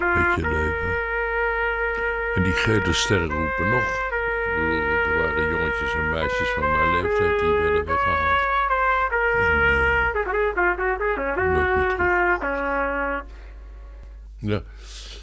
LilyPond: \new Staff \with { instrumentName = "trumpet" } { \time 4/4 \tempo 4 = 145 f'4 ais'2.~ | ais'1 | c''2 ais'2~ | ais'2. b'4 |
c''4 gis'2 cis''4~ | cis''4 c''4 ais'2~ | ais'8 gis'16 fis'16 gis'8 f'8 fis'8 gis'8 cis'8 fis'8~ | fis'4 f'4 cis'2 | }